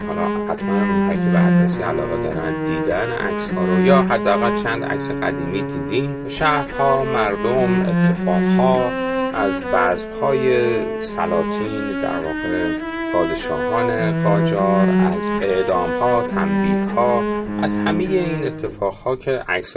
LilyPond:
\new Staff \with { instrumentName = "cello" } { \time 4/4 \tempo 4 = 103 gis4 g4 f4 ais,4 | dis4 ais8 gis8 fis4 gis4 | cis2. cis'8 b8 | a8 gis8 fis8 f8 fis4 c'4 |
cis'8 b8 a2 gis4 | cis'4 dis'4 e'4 b4 | e4 fis4 gis8 ais8 b4 | g4 gis4 gis,4 dis4 | }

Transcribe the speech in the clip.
حالا حتما اونهایی که به عکاسی علاقه دارن دیدن عکس ها رو یا حداقل چند عکس قدیمی دیدین. شهرها مردم اتفاقها از بزمهای سلاطین در واقع پادشاهان قاجار از اعدام ها از همه این اتفاق ها که عکس